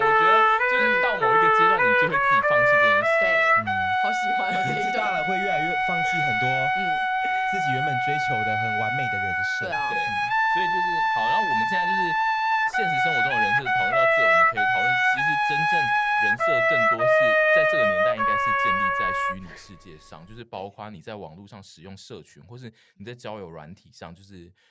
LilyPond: \new Staff \with { instrumentName = "trumpet" } { \time 4/4 \tempo 4 = 99 a'4 b'4 a'4 b'8 cis''8 | d''4 e''4 fis''2~ | fis''1~ | fis''1 |
gis''4 a''2.~ | a''4 fis''4 gis''8 fis''8 e''4 | fis''4 gis''2 e''4 | dis''2 cis''2 | }